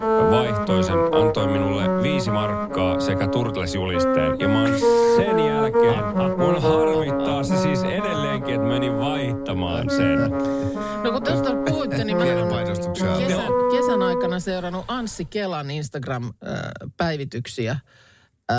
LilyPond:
\new Staff \with { instrumentName = "bassoon" } { \time 4/4 \tempo 4 = 134 a4 gis8 fis8 e8 dis8 cis4 | fis4 gis4 cis2~ | cis8. c'4 cis'4 ais4 a16~ | a8. ais8 gis8 fis8 f8 dis4 cis16~ |
cis8. fis4 gis4 cis4~ cis16~ | cis2 cis'4 cis4 | gis4 cis2 f4~ | f4 fis4 b2 | }